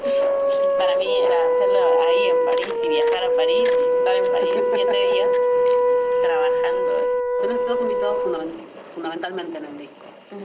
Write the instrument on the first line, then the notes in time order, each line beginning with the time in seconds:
horn
0.00 C#5
1.05 B4
2.66 A#4
3.19 B4